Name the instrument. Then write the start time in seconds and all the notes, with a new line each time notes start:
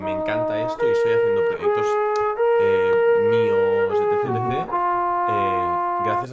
trombone
0.00 D#4
0.78 A#4
1.62 G#4
2.36 A#4
3.89 G#4
4.27 F#4
4.71 F4